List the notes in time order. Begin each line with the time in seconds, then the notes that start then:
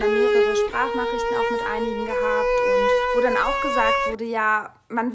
0.00 G#4
0.72 A#4
2.08 B4
3.43 C#5